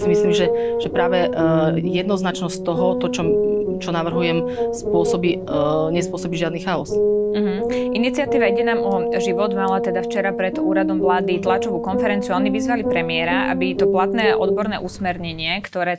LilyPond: \new Staff \with { instrumentName = "tuba" } { \time 4/4 \tempo 4 = 131 gis4 ais4 b4 e4 | fis2 b4 gis4 | fis4 b4 ais8 gis8 ais8 fis8 | cis'4 fis2 gis4~ |
gis8 ais16 b4~ b16 ais2~ | ais2. dis'4 | g4 ais4 b4 c'4 | b4 c'4 g4 a8 g8 | }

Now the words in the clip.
si myslím, že, že práve uh, jednoznačnosť toho, to, čo, čo navrhujem, spôsobí, uh, nespôsobí žiadny chaos. Uh-huh. Iniciatíva Ide nám o život mala teda včera pred úradom vlády tlačovú konferenciu. Oni vyzvali premiéra, aby to platné odborné usmernenie, ktoré